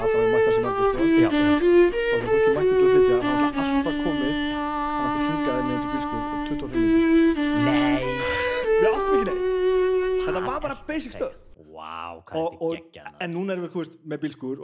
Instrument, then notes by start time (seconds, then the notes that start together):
viola
0.00 A4
0.64 G4
0.98 E4
1.30 D4
1.60 F4
1.92 A#4
2.26 A4
2.56 F#4
3.21 D4
3.53 C#4
3.84 D4
6.74 E4
7.35 D4
8.01 B4
8.64 A4
8.95 G4
9.26 F#4